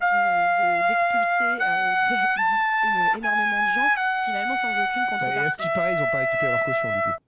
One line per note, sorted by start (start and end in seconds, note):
0.00 1.59 F5
1.59 2.36 F#5
2.36 3.16 A5
3.22 3.96 G#5
3.96 5.56 F#5
5.58 7.18 E5